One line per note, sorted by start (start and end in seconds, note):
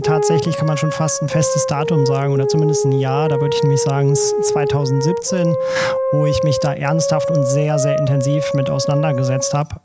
0.01 0.44 G#4
0.44 1.29 C#5
1.29 1.73 C5
1.75 2.19 A#4
2.19 3.05 G#4
3.05 3.93 A#4
3.93 4.79 G#4
4.79 5.23 A#4
5.26 6.79 C5
6.81 7.67 C#5
7.67 8.08 D#5
8.08 9.61 C#5